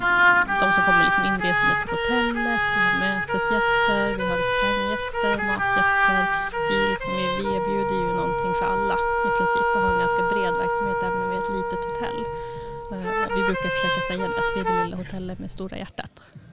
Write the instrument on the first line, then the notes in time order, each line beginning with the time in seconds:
oboe
0.00 F4
0.47 G4
1.39 G#4
1.87 A#4
2.34 G#4
3.27 A#4
4.18 B4
5.13 A#4
5.37 G#4
5.58 G4
6.52 A#4
7.00 C5
7.43 A#4
13.03 A4
13.29 A#4
13.52 C5
14.18 A#4
14.64 A4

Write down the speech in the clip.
de som kommer liksom inresande till hotellet. Vi har mötesgäster, vi har restauranggäster, matgäster. Det är liksom, vi, vi erbjuder ju någonting för alla i princip och har en ganska bred verksamhet även om vi är ett litet hotell. Eh, och vi brukar försöka säga det, att vi är det lilla hotellet med stora hjärtat.